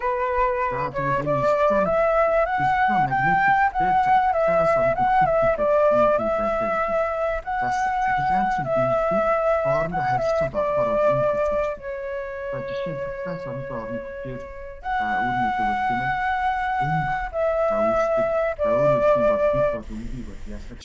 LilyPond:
\new Staff \with { instrumentName = "flute" } { \time 4/4 \tempo 4 = 97 b'4. cis''8 d''4 e''4 | fis''4 g''4 fis''4 e''4 | fis''8 e''8 d''4 e''2 | fis''2 e''2 |
fis''8 e''8 d''2 cis''4~ | cis''1 | fis''1 | e''2 d''2 | }